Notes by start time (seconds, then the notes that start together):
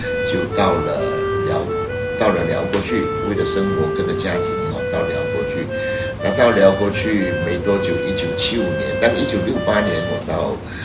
0.02 B4
0.49 A4
0.97 G4
1.66 A4
1.87 B4
2.86 A4
3.33 G4
4.30 A4
4.74 B4
5.67 C5
6.18 D5
6.92 C5
7.02 B4
7.17 C5
7.61 B4
8.55 C5
9.53 D5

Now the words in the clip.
就到了寮。到了辽国去，为了生活，跟着家庭啊，到辽国去。那到辽国去没多久，一九七五年，但一九六八年我到